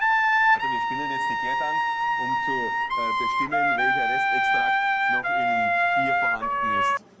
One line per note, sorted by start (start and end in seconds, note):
0.00 0.58 A5
0.59 2.89 A#5
2.89 3.48 C6
3.51 3.77 F5
3.77 5.23 G5
5.23 6.39 F5
6.40 6.97 C#5